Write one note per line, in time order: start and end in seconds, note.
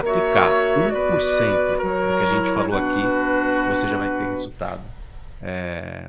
0.00 0.90 A#3
0.00 2.27 F#4
0.00 0.93 C#5
0.00 0.90 E5
0.90 1.82 B3
0.90 1.78 B4
0.90 1.79 D5
1.78 2.69 F#3
1.78 2.67 A#4
1.78 2.70 C#5
2.27 2.71 E4
2.69 4.49 B2
2.69 4.51 D4
2.69 4.49 F#4
2.69 4.49 B4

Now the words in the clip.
aplicar 1% do que a gente falou aqui, você já vai ter resultado é,